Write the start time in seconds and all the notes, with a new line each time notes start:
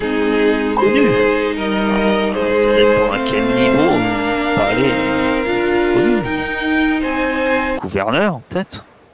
0.00 G#3 C4 D#4 G#4
0.76 D#4 G#4 C5
1.55 G3 A#4 D#5
2.33 G#3 G#4 C5
3.11 A3 C4 C5 F5
3.85 A#3 D4
3.92 A#4
4.66 C4 D#4
5.45 D4 F4
6.23 D#4 G5
7.00 C4 C5 G#5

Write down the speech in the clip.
Connues. Ah, ça dépend à quel niveau euh, vous parlez. euh, connu. Gouverneur, peut-être.